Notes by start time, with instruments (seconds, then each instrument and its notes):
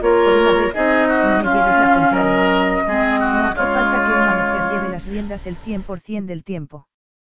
0.00 bassoon A#3, clarinet F4, oboe A#4, flute C#5
0.73 bassoon C4, clarinet D#4, oboe G#4, flute D#5
1.08 oboe F#4
1.40 bassoon C#4, clarinet C#4, oboe F4, flute F5
2.10 bassoon F#3, oboe A#4, flute D#5
2.86 bassoon G#3, clarinet C4, oboe G#4
3.19 oboe F#4
3.51 bassoon C#3, clarinet G#3, oboe F4, flute C#5